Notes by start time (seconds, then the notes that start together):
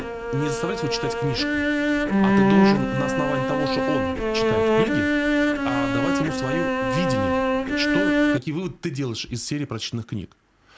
0.00 A#3
1.38 D4
2.10 G3
2.76 C4
4.18 A3
4.87 D4
5.56 C#4
6.27 C4
7.69 D4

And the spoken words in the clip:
не заставлять его читать книжку, а ты должен на основании того, что он читает книги, а давать ему свое видение, что, какие выводы ты делаешь из серии прочитанных книг.